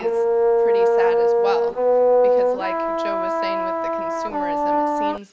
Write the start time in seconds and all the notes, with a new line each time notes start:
0.00 A#3
1.73 B3
2.58 E4
4.30 D4